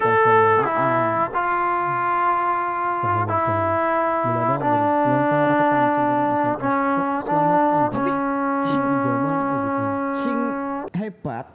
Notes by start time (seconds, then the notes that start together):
0.00 A4
0.64 E4
1.34 F4
3.28 E4
4.61 D4
6.59 C#4
7.26 D4
7.91 C#4